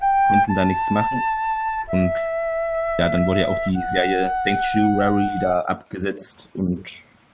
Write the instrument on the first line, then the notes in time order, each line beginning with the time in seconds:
flute
0.00 G5
0.47 A5
1.87 E5
3.72 F#5